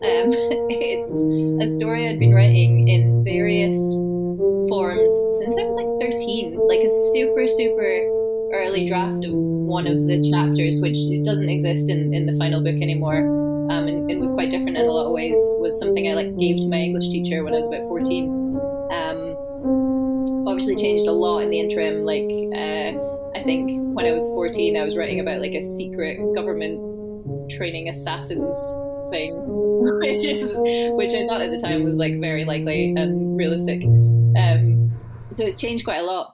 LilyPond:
\new Staff \with { instrumentName = "tuba" } { \time 4/4 \tempo 4 = 55 ais4 dis4 ais,4 f4 | g8 a8 ais4 a2 | f8 e8 d2. | d'4 c'8 ais8 a8 g8 f4 |
ais8 c'8 cis'4 c'4 gis4~ | gis4 cis'8 c'8 ais8 gis8 fis4 | gis4 cis4 cis'4 gis4 | ais4 dis4 f4 ais,4 | }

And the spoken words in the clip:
Um, it's a story I'd been writing in various forms since I was like 13, like a super, super early draft of one of the chapters, which doesn't exist in, in the final book anymore. Um, and, and, was quite different in a lot of ways was something I like gave to my English teacher when I was about 14. Um, obviously changed a lot in the interim. Like, uh, I think when I was 14, I was writing about like a secret government training assassins thing, which is, which I thought at the time was like very likely and realistic. Um, so it's changed quite a lot.